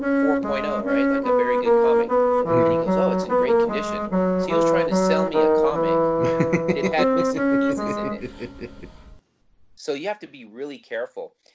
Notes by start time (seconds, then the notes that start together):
0.00 C#4
0.42 G#3
0.84 C#4
1.22 B3
1.64 A#3
2.08 B3
2.44 E3
2.85 F#3
3.28 B3
3.46 A#3
3.67 G#3
4.11 F#3
4.47 E3
4.90 F#3
5.32 D#3
5.72 E3
6.96 C4
7.34 C#4
7.76 G#3